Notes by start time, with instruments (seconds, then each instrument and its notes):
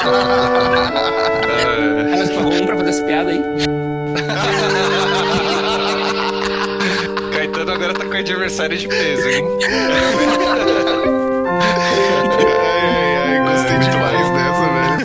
0.00 tuba B3, trombone F#4, horn B4, trumpet D5
0.87 tuba C#4, trombone E4, horn A4, trumpet E5
1.76 tuba D4, trombone D4, trumpet F#5
3.52 tuba D3
4.41 tuba G3, horn A#4, trumpet G5
8.84 horn B4
9.69 tuba C4, trombone E4, horn C5
10.13 tuba D4, trombone F4
10.60 tuba E4, trombone G4
11.03 tuba C4
11.44 tuba F3, trombone F4, trumpet A5
11.92 tuba G3
12.33 tuba A3
12.79 tuba F3
13.22 tuba C4, trumpet G5
13.69 tuba C3, trombone E4
14.12 tuba F3, trombone F4, trumpet A5
14.54 tuba E3